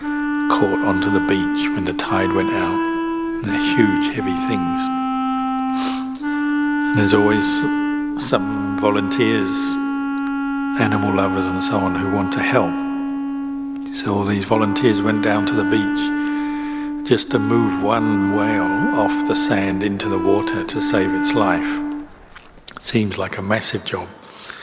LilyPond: \new Staff \with { instrumentName = "clarinet" } { \time 4/4 \tempo 4 = 87 d'2. e'4~ | e'4 d'4 c'2~ | c'4 d'2. | cis'1~ |
cis'1~ | cis'4 d'2.~ | d'4 cis'4 d'2~ | d'4 e'4 d'2 | }